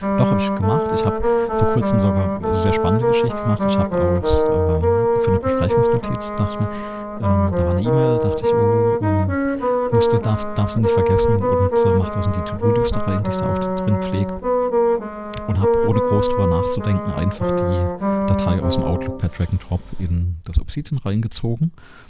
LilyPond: \new Staff \with { instrumentName = "bassoon" } { \time 4/4 \tempo 4 = 100 g4 a4 ais8 a8 g4 | a4 ais8 gis8 g8 f8 dis4 | ais4 c'8 ais8 gis2 | g8 f8 dis4 ais4 dis'8 cis'8 |
b8 ais8 gis4 ais4 b8 ais8 | gis4 ais8 gis8 fis2 | b8 ais8 gis4 ais8 b4. | gis4 f4 g4 c4 | }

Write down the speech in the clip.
Doch, habe ich gemacht. Ich habe vor kurzem sogar eine sehr spannende Geschichte gemacht. Ich habe aus, ähm, für eine Besprechungsnotiz, dachte ich mir, ähm, da war eine E-Mail, dachte ich, oh, ähm, musst du, darfst, darfst du nicht vergessen und äh, mach das in die To-Do-Liste rein, die ich da auch drin pflege. Und habe ohne groß drüber nachzudenken einfach die Datei aus dem Outlook per Drag and Drop in das Obsidian reingezogen